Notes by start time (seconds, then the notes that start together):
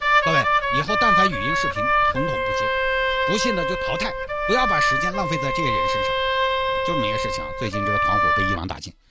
0.00 D5
0.21 C#5
0.43 D5
0.61 C#5
0.87 D5
1.31 C#5
1.75 D5
2.14 C5
4.28 D5
5.12 C5
7.72 D5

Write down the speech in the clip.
各位，以后但凡语音视频，统统不接，不信的就淘汰。不要把时间浪费在这些人身上，就这么一个事情啊。最近这个团伙被一网打尽，